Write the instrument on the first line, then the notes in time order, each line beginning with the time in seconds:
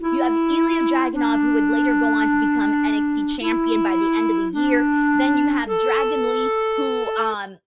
clarinet
0.00 E4
1.12 D4
3.40 E4
4.51 D4
5.66 A4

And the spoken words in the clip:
You have Ilja Dragunov who would later go on to become NXT champion by the end of the year. Then you have Dragon Lee who um,